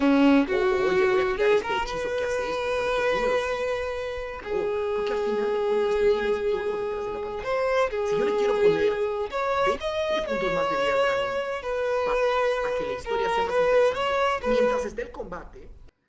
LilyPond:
\new Staff \with { instrumentName = "violin" } { \time 4/4 \tempo 4 = 129 cis'4 fis'2 gis'8 ais'8 | b'1~ | b'4. gis'2~ gis'8~ | gis'1 |
c''4 gis'2. | cis''4 dis''4 cis''2~ | cis''4 b'2. | ais'4 b'4 cis''4 b'4 | }